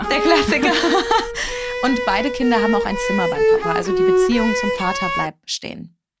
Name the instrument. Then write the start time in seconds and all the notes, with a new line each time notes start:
viola
0.03 G#4
0.49 A#4
1.47 B4
2.40 A#4
2.89 B4
3.35 A4
3.60 G#4
3.86 F#4
4.31 B4
4.78 C#5